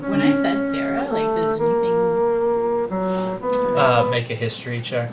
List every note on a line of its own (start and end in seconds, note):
0.00 1.04 C#4
1.09 1.58 A3
1.58 2.88 A#3
2.89 3.40 F#3
3.40 4.18 B3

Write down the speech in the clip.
When I said Sarah, like, did anything? Uh, make a history check.